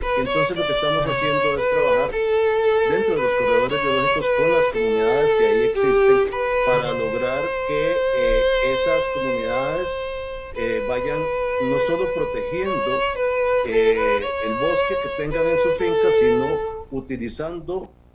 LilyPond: \new Staff \with { instrumentName = "violin" } { \time 4/4 \tempo 4 = 114 b'8 cis''8 d''4 cis''4 b'4 | a'2 b'4 cis''4 | b'4 a'2 g'4 | b'4 c''2.~ |
c''1 | b'1 | cis''4 b'4 a'8 b'8 cis''4~ | cis''4 b'4 a'2 | }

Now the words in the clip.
y entonces lo que estamos haciendo es trabajar dentro de los corredores biológicos con las comunidades que ahí existen para lograr que eh, esas comunidades eh, vayan no solo protegiendo eh, el bosque que tengan en su finca, sino utilizando